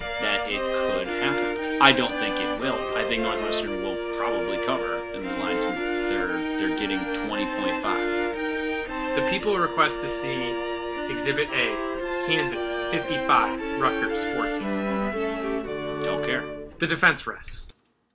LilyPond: <<
  \new Staff \with { instrumentName = "violin" } { \time 4/4 \tempo 4 = 115 f''4 dis''4 f''4 g''4~ | g''4 dis''4 f''8 dis''8 d''4~ | d''2 f''2 | g''2 a''4 f''4 |
g''4 a''4 ais''2~ | ais''2. a''4 | g''2 a''8 g''8 f''4 | e''2 d''2 | }
  \new Staff \with { instrumentName = "violin" } { \time 4/4 d''4 c''4 ais'4. c''8 | d''4 c''2 ais'4~ | ais'2~ ais'8 a'8 ais'4~ | ais'2 c''4 ais'4~ |
ais'4 c''4 d''2~ | d''2 c''2 | d''4 c''8 ais'8 a'2 | b'4 a'8 g'8 fis'2 | }
  \new Staff \with { instrumentName = "viola" } { \time 4/4 ais'4 g'4 f'4 dis'4 | d'4 g'4 f'2~ | f'2 dis'4 f'4 | dis'4 d'4 dis'4 f'4 |
dis'2 f'2~ | f'2 g'4 f'4~ | f'4 e'2~ e'8 d'8~ | d'8 cis'16 b16 cis'4 a2 | }
  \new Staff \with { instrumentName = "cello" } { \time 4/4 ais4 c'4 d'4 dis'4 | b4 c'8 ais8 a4 ais4~ | ais2 c'4 d'4 | dis'4 ais4 c'4 d'4 |
dis'4 c'4 ais2~ | ais4 d'4 e'4 f'4 | ais4 c'4 cis'4 d'4 | g4 a4 d2 | }
>>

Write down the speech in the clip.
that it could happen. I don't think it will. I think Northwestern will probably cover, and the lines they're they're getting twenty point five. The people request to see Exhibit A, Kansas 55, Rutgers 14. Don't care. The defense rests.